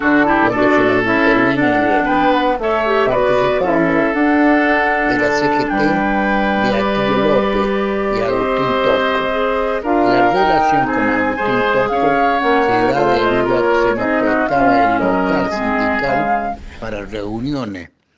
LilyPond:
<<
  \new Staff \with { instrumentName = "flute" } { \time 4/4 \tempo 4 = 116 a'4 d''4 e''4 fis''4 | g''8 fis''8 e''4 d''4 e''4 | fis''2 a''4 g''4~ | g''4 d''2. |
dis''2. f''4 | g''4 gis''2 f''4 | fis''4 f''8 dis''8 cis''4 dis''4 | f''4 dis''2 f''4 | }
  \new Staff \with { instrumentName = "oboe" } { \time 4/4 fis'8 g'8 a'2. | b'4 cis''4 b'4 a'4~ | a'2. b'4~ | b'1 |
c''2. ais'4~ | ais'4 gis'4 c''4 cis''4~ | cis''4 c''4 ais'4 gis'8 fis'8 | f'4 ais'4 gis'2 | }
  \new Staff \with { instrumentName = "clarinet" } { \time 4/4 d'8 e'8 fis'4 e'4 d'4~ | d'4 a'8 g'8 fis'4 e'4 | d'1~ | d'4 g'2.~ |
g'2 gis'4 f'4 | dis'2 gis'2 | cis'8 dis'8 f'2 dis'4 | cis'2 c'4 gis4 | }
  \new Staff \with { instrumentName = "bassoon" } { \time 4/4 d4 d'4 cis'4 d'4 | b4 a4 b4 cis'4 | d'2 d4 g4~ | g1 |
c'2. d'4 | dis'4 c'4 gis4 cis'4 | ais4 a4 ais4 c'4 | cis'4 fis4 gis4 cis4 | }
>>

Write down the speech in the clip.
donde se nos interviene el gremio. Participábamos de la CGT de Atilio López y Agustín Tosco. La relación con Agustín Tosco se da debido a que se nos prestaba el local sindical para reuniones